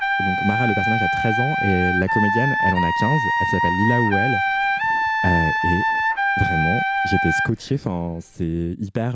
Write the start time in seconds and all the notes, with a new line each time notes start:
0.00 G5
2.06 A5
2.75 A#5
4.11 G5
4.79 A5
6.15 G5